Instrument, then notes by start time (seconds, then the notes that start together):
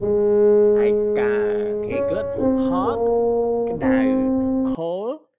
tuba
0.00 G#3
1.90 C#4
2.39 C4
2.84 A#3
3.81 C4